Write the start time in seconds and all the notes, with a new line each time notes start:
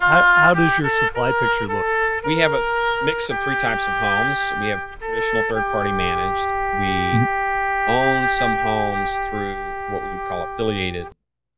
0.00 F4
0.53 G4
0.83 A4
1.14 A#4
1.68 A4
2.22 A#4
3.29 G4
5.00 A4
5.54 G4